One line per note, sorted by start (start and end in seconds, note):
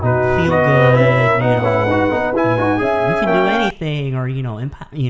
0.00 0.45 B2
0.00 0.47 D#4
0.00 0.46 F#4
0.00 0.50 B4
0.45 0.91 B3
0.45 0.93 F#4
0.45 1.18 B4
0.45 0.96 D#5
0.93 1.42 C#4
0.93 1.39 E4
0.93 1.40 E5
1.18 1.41 A#4
1.39 1.60 B3
1.39 1.62 D#4
1.39 2.80 B4
1.39 2.33 F#5
1.60 1.83 C#4
1.60 1.87 E4
1.86 2.09 D#4
1.86 2.11 F#4
2.11 2.32 B3
2.11 2.34 D#4
2.32 2.55 E4
2.32 2.58 E4
2.32 3.27 G#5
2.58 2.79 D#4
2.58 2.78 F#4
2.78 3.25 C#4
2.78 3.24 G#4
2.78 3.47 E5
3.25 3.70 A#3
3.25 3.70 C#4
3.25 3.70 G5
3.47 3.70 F5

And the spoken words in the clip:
feel good, you know, you know, you can do anything, or you know, emp- you